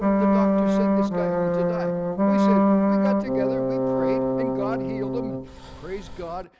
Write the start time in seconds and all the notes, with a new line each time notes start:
0.00 G3
1.10 F3
2.16 G3
3.23 C3